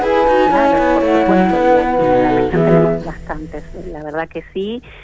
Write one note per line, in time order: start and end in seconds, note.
0.00 0.27 E4
0.00 0.25 G#4
0.00 0.49 B4
0.00 1.02 G#5
0.27 0.51 D#4
0.27 0.49 F#4
0.49 0.76 C#4
0.49 1.99 E4
0.49 1.49 C#5
0.78 1.01 B3
1.01 1.26 A3
1.01 2.52 F#5
1.26 1.50 F#3
1.50 1.98 B3
1.50 2.28 B4
1.98 2.48 B2
1.98 2.50 D#4
2.28 2.52 A4
2.52 3.02 E3
2.52 3.02 B3
2.52 3.02 G#4
2.52 3.02 E5